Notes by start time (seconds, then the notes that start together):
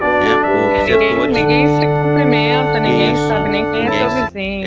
0.00 B3 D4 F#4 D5
0.23 A3
0.43 G3 B4 E5
0.85 A3 C#4 A4
1.30 D4 F#5
1.37 D3
3.44 D4
3.84 C#4 E4 A5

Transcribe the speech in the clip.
Né? Por é, setores. Ninguém, ninguém se cumprimenta, ninguém isso, sabe nem quem é seu vizinho.